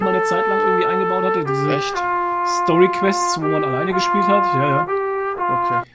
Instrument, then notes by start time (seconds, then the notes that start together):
trombone
0.00 A4
1.45 G4
1.94 F4
3.42 G4
3.92 F4
4.87 G4
5.37 F4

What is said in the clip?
mal eine Zeit lang irgendwie eingebaut hatte, diese Echt? Story Quests, wo man alleine gespielt hat. Ja, ja. Okay.